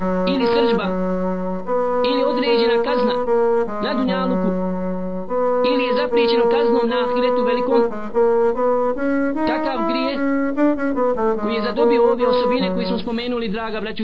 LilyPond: \new Staff \with { instrumentName = "bassoon" } { \time 4/4 \tempo 4 = 148 fis4 ais4 fis2 | b2 ais4 b4 | ais4 gis4 fis2~ | fis4 b2 ais4~ |
ais4 b2 ais8 gis8 | ais4 b4 cis'4 dis'4 | e'4 cis'4 d'8 cis'8 b8 a8 | gis4 ais4 b4 fis4 | }